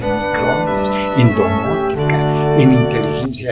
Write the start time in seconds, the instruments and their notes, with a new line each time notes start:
0.00 double bass B3, trombone D4, flute B4, violin F#5
0.34 double bass A3
0.65 double bass G3, violin E5
1.29 double bass A3, trombone C#4, flute A4
1.64 flute G4
1.93 double bass D3, trombone A3, flute F#4, violin D5